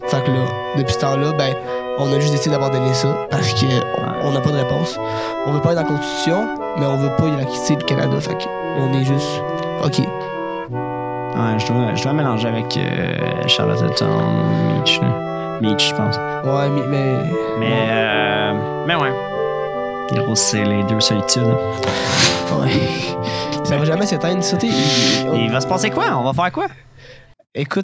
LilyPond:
<<
  \new Staff \with { instrumentName = "clarinet" } { \time 4/4 \tempo 4 = 73 d''4 cis''4 dis''4 e''4 | cis''4 d''4 e''4 fis''4 | e''4 d''4 cis''4 d''4 | cis''4 b'2. |
d''2 e''4 fis''4 | e''2 d''2~ | d''4 e''2 d''8 c''8 | d''2 e''2 | }
  \new Staff \with { instrumentName = "saxophone" } { \time 4/4 b'4 cis''4 b'2 | cis''4. b'8 a'8 g'8 fis'4 | b'8 cis''8 fis'8 gis'8 ais'4 b'4 | ais'4 fis'2. |
b'2~ b'8 cis''8 d''4~ | d''4 cis''4 a'4 b'8 c''8 | d''8. b'16 c''4. b'8 a'8 g'8 | a'4 g'2. | }
  \new Staff \with { instrumentName = "saxophone" } { \time 4/4 fis'2. gis'4 | fis'2 e'4 d'4~ | d'8 cis'8 d'8 e'8 fis'2~ | fis'8 e'8 d'2. |
fis'4 g'2 a'4 | b'8 g'8 e'8 a'16 g'16 fis'4 g'4~ | g'2 c'2~ | c'4 b4 c'4 b4 | }
  \new Staff \with { instrumentName = "tuba" } { \time 4/4 b4 ais4 b8 a8 gis4 | ais4 b4 cis'4 d'4 | gis8 ais8 b4 fis8 e8 d8 e8 | fis4 b,2. |
b8 a8 g8 fis8 e4 d4 | g4 a4 d4 g8 a8 | b8 g8 c'8 b8 a8 g8 f8 e8 | f8 d8 g4 c2 | }
>>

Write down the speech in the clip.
Fait que là, depuis ce temps-là, ben, on a juste décidé d'abandonner ça parce que on- Ouais. on n'a pas de réponse. On veut pas être dans la Constitution, mais on veut pas la quitter le Canada. Fait on est juste. OK. Ouais, je dois, je dois mélanger avec euh, Charlottetown ou Meach. Meach, je pense. Ouais, mais. Mais, Mais, euh, mais ouais. Gros, c'est les deux solitudes. hein. Ouais. Ça va jamais s'éteindre, ça. il- on- Il va se passer quoi? On va faire quoi? Écoute.